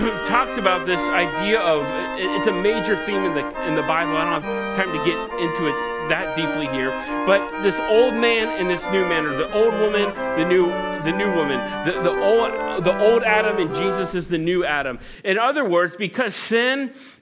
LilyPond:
<<
  \new Staff \with { instrumentName = "violin" } { \time 4/4 \tempo 4 = 136 dis''2 f''4 g''4 | a''4 ais''4 g''2 | a''4 ais''8 a''8 g''4 a''4 | ais''2 g''4 gis''4~ |
gis''4 g''4 gis''4 g''4 | f''4 dis''4 d''4 c''4 | d''4 b'4 d''4 g'4 | c''4 b'4 a'4 g'4 | }
  \new Staff \with { instrumentName = "oboe" } { \time 4/4 ais'4 c''4 ais'2 | c''4 ais'2. | c''4 d''4 dis''2 | d''2 ais'4 c''4 |
ais'2.~ ais'8 c''8 | d''4. c''4 b'8 g'4 | a'4 g'4. fis'8 g'4~ | g'8 fis'8 g'4 dis'4 e'4 | }
  \new Staff \with { instrumentName = "trombone" } { \time 4/4 g'2 f'4 dis'4~ | dis'4 f'4 dis'4 f'4 | dis'4 f'4 ais4 c'4 | f'2 dis'2 |
f'4 dis'4 ais8 f'8 dis'4 | d'4 g'8 gis'4 g'16 f'16 e'4 | d'2. e'8 d'8 | c'8 d'8 e'4 fis'4 b4 | }
  \new Staff \with { instrumentName = "bassoon" } { \time 4/4 dis'8 d'8 c'4 d'4 dis'4 | c'4 d'4 dis'4 d'4 | c'4 d'4 g4 a4 | ais2 dis'8 d'8 c'4 |
d'4 dis'4 d'4 dis'4 | b4 c'8 gis8 f8 g8 c4 | fis4 g2 c'8 b8 | a4 g4 fis4 e4 | }
>>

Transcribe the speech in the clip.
talks about this idea of it's a major theme in the, in the Bible. I don't have time to get into it that deeply here. But this old man and this new man, or the old woman, the new, the new woman, the, the, old, the old Adam and Jesus is the new Adam. In other words, because sin